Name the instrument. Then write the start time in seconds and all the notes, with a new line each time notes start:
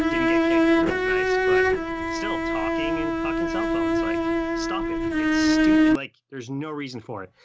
cello
0.00 E4
0.89 F#4
1.74 E4
5.11 D#4